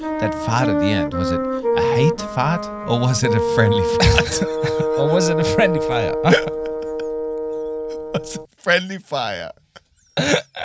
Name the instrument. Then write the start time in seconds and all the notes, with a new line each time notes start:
bassoon
0.00 D#4
0.57 D4
1.10 C4
1.62 A#3
2.17 G#3
3.21 A#3
4.27 D#3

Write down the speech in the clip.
that fart at the end was it a hate fart or was it a friendly fart? Or was it a friendly fire? was it friendly fire?